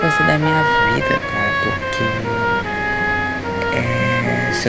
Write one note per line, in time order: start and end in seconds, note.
0.00 0.39 G#4
0.41 0.99 A#4
0.99 1.19 C5
1.21 1.80 C#5
1.80 2.20 C5
2.23 2.63 A#4
2.64 3.42 G#4
3.42 3.83 A#4
3.84 4.24 C5
4.24 4.63 G#4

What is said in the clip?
vai ser da minha vida, cara, porque é, se